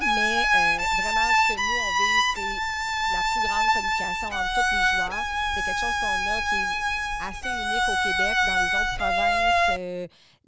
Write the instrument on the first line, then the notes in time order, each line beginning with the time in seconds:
violin
0.00 G#5
0.78 A5
1.57 B5
2.35 A5
4.31 F#5
5.10 G#5
7.42 F#5
8.99 F5